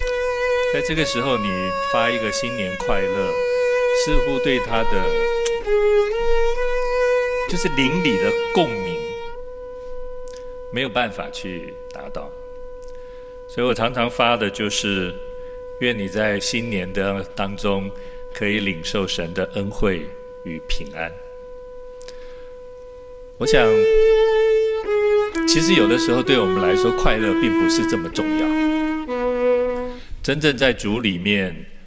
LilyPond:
\new Staff \with { instrumentName = "violin" } { \time 4/4 \tempo 4 = 64 b'4 cis''2 b'4~ | b'4 ais'4 gis'8 ais'8 b'4 | ais'2 b'2~ | b'1~ |
b'1~ | b'1~ | b'4 a'4. gis'8 e'4 | fis'4 e'4 dis'4 b4 | }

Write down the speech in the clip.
在这个时候，你发一个新年快乐，似乎对他的就是邻里的共鸣没有办法去达到。所以我常常发的就是，愿你在新年的当中可以领受神的恩惠与平安。我想，其实有的时候对我们来说，快乐并不是这么重要。真正在主里面